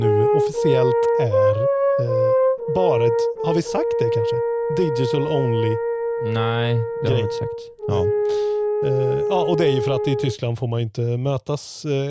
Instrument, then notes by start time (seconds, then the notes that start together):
horn
0.00 G#4
0.53 A#4
1.29 C5
1.53 C#5
2.06 C5
2.58 A#4
3.36 A4
3.65 A#4
7.78 G#4